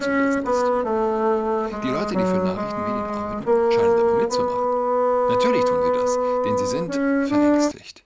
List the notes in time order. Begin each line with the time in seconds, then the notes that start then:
0.00 C#4
0.44 B3
0.84 A3
1.70 G#3
2.13 F#3
2.55 G#3
3.45 A#3
4.29 B3
6.86 C#4
7.29 D4